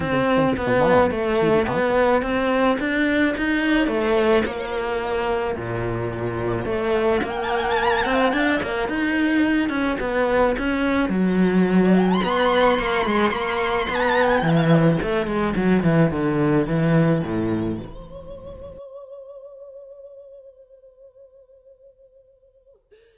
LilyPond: \new Staff \with { instrumentName = "cello" } { \time 4/4 \tempo 4 = 108 c'4 b4 a4 b4 | c'4 d'4 dis'4 a4 | ais2 ais,2 | a4 ais4. c'8 d'8 ais8 |
dis'4. cis'8 b4 cis'4 | fis2 b4 ais8 gis8 | ais4 b4 e4 a8 gis8 | fis8 e8 d4 e4 a,4 | }